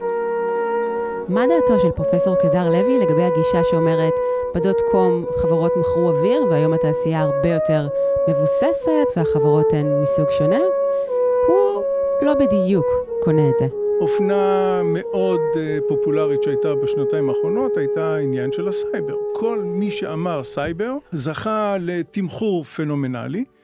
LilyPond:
\new Staff \with { instrumentName = "horn" } { \time 4/4 \tempo 4 = 92 ais'2 b'4 cis''4 | b'2. ais'4 | b'2. cis''8 dis''8 | cis''4. b'8 a'4 cis''4~ |
cis''4 b'4 cis''4. b'8 | ais'4 gis'2 ais'4 | gis'1~ | gis'1 | }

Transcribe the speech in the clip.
מה דעתו של פרופסור קדר לוי לגבי הגישה שאומרת, בדוט קום חברות מכרו אוויר והיום התעשייה הרבה יותר מבוססת והחברות הן מסוג שונה? הוא לא בדיוק קונה את זה. אופנה מאוד אה, פופולרית שהייתה בשנתיים האחרונות הייתה העניין של הסייבר. כל מי שאמר סייבר זכה לתמחור פנומנלי,